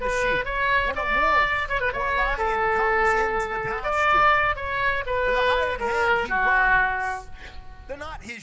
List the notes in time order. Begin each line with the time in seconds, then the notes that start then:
0.00 B4
0.45 C#5
0.95 D5
1.68 C#5
1.80 B4
1.92 C#5
2.37 A4
3.83 D5
4.55 C#5
5.06 B4
5.79 A#4
6.28 F#4